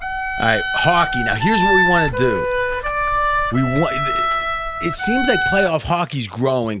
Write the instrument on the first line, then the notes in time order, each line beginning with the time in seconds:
oboe
0.00 F#5
1.40 A5
2.12 B4
2.82 D5
3.53 E5
4.98 F#5